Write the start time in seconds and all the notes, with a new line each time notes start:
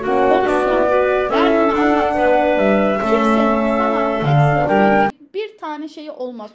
0.00 A#3 C#4 F#4 F#5
0.44 B3 D4 D5
0.67 E4
0.88 F#4 B4
1.29 C#4 E4 A4 E5
1.72 D4 F#5
2.14 B3 B4
2.57 G3 E5
2.98 A3 C#4 A4
4.21 D3 D4 F5
4.66 G3 A#4 G5